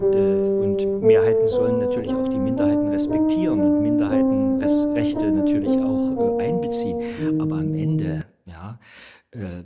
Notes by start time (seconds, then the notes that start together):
0.00 G3
1.01 A3
1.51 B3
2.07 C4
2.56 D4
3.09 D#4
3.56 D4
4.09 C4
4.61 D4
5.15 D#4
5.37 D4
5.65 C4
6.15 A#3
7.17 D#3